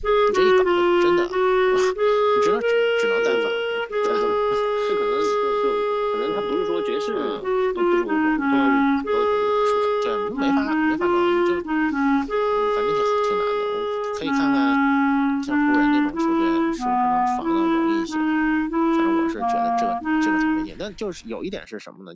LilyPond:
\new Staff \with { instrumentName = "clarinet" } { \time 4/4 \tempo 4 = 93 gis'8 fis'8 f'4 fis'4 gis'4 | ais'2 gis'2~ | gis'2.~ gis'8 fis'8 | f'8 dis'8 cis'4 gis'2 |
cis'8 dis'8 f'4 dis'8 cis'8 gis'4~ | gis'2 cis'2 | d'4 e'4 b4 e'4 | dis'4 e'4 ais4 dis'4 | }